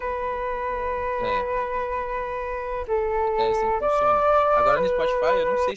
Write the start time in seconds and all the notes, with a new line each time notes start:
0.00 B4
2.87 A4
3.81 D5
4.76 B4